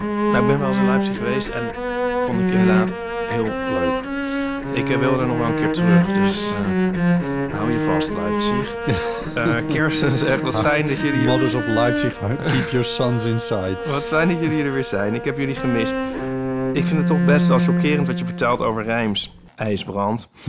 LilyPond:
\new Staff \with { instrumentName = "cello" } { \time 4/4 \tempo 4 = 104 gis4 g4 gis8 ais8 b4 | fis4 ais4 c'4 cis'4 | cis4 dis4 f8 g8 gis8 fis8 | f8 cis8 dis4 gis4 ais4 |
dis2. dis'4 | d'4 ais2.~ | ais2. c'4 | c4 f2. | }